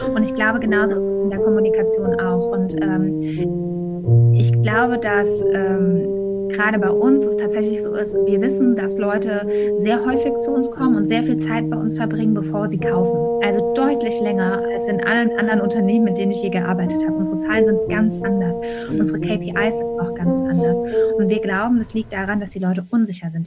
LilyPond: \new Staff \with { instrumentName = "tuba" } { \time 4/4 \tempo 4 = 89 c'4 g4 a4 ais4 | dis4 f4 ais,4 ais8 gis8 | g2 gis2 | g2 gis4 ais4 |
dis2. ais4~ | ais1~ | ais4 dis'4 a8 f8 ais4 | dis8 f8 ais4 c'8 ais8 a4 | }